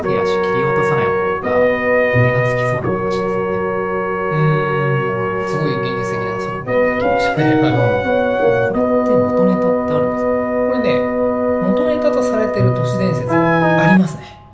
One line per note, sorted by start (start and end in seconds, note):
0.00 1.41 F#3
0.00 13.26 F#4
0.00 1.40 A#4
0.00 1.42 C#5
1.42 2.12 B3
1.42 2.83 B4
1.42 2.82 D#5
2.13 2.83 B2
2.82 6.65 F#3
2.82 6.67 A#4
2.82 6.66 C#5
6.65 7.00 B3
6.65 7.35 B4
6.65 7.01 D#5
7.01 7.35 C#4
7.01 7.36 F5
7.35 7.70 D#4
7.35 7.70 A#4
7.35 8.73 F#5
7.70 8.03 C#4
7.70 8.04 B4
8.03 8.38 B3
8.03 8.74 C#5
8.41 8.74 A#3
8.73 12.57 B3
8.73 13.97 B4
8.73 13.26 D#5
12.58 13.26 B2
13.26 13.96 E3
13.26 13.61 E4
13.26 13.97 G#5
13.61 13.96 D#4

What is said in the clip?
手足切り落とさない方が値がつきそうな話ですよね、うーん。すごい現実的な側面で来ましたね、はうん。い、これって元ネタってあるんですか？これね元ネタとされてる都市伝説はねありますね。